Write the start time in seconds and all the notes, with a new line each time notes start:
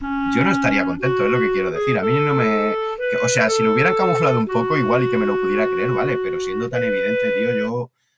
0.01 C#4
0.99 F#4
1.72 G#4
2.00 A4
2.98 B4
3.46 A4
4.46 F#4
6.71 B4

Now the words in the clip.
yo no estaría contento, es lo que quiero decir. A mí no me. o sea, si lo hubieran camuflado un poco, igual y que me lo pudiera creer, vale, pero siendo tan evidente, tío, yo.